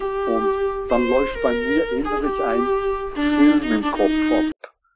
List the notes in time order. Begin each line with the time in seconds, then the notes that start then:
0.00 G4
0.89 C5
1.34 A#4
2.04 G#4
2.22 G4
3.15 D4
3.62 D#4
3.82 D4
3.94 D#4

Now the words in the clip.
und dann läuft bei mir innerlich ein Film im Kopf ab,